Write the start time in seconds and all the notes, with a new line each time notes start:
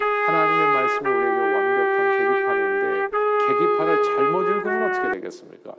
0.00 G#4
1.04 G4
3.12 G#4
4.65 F#4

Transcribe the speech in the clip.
하나님의 말씀이 우리에게 완벽한 계기판인데 계기판을 잘못 읽으면 어떻게 되겠습니까?